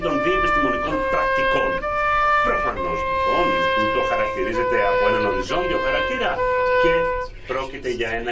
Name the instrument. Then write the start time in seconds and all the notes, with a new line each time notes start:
oboe
0.00 D5
0.90 C5
1.81 D5
2.75 C5
4.52 B4
5.48 C5
6.36 B4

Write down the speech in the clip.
των διεπιστημονικών πρακτικών. Προφανώς λοιπόν τούτο χαρακτηρίζεται από έναν οριζόντιο χαρακτήρα και πρόκειται για ένα